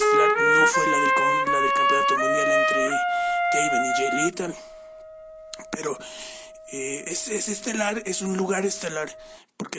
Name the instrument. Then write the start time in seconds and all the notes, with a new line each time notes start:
trumpet
0.00 G#4
0.35 A#4
0.73 C5
1.45 C#5
2.16 D#5
2.89 F5
4.31 D#5